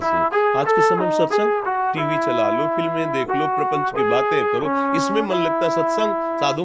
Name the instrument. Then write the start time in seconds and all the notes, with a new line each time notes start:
trombone
0.00 E4
0.31 G#4
0.66 A4
0.99 D#4
1.30 G#4
1.65 F#4
1.97 E4
3.28 F#4
3.96 G#4
4.63 C#4
5.29 E4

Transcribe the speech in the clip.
सुन रहे आज के समय में सत्संग टीवी चला लो, फ़िल्में देख लो, प्रपंच की बातें करो। इसमें मन लगता है, सत्संग, साधु